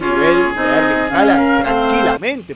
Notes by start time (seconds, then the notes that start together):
0.00 C#4 F4 G#4 C#5
0.54 C4 D#4 D#5
1.09 C#4 F5
1.37 A#4
1.64 A3 C4 C5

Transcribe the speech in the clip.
nivel de Erling Haaland, tranquilamente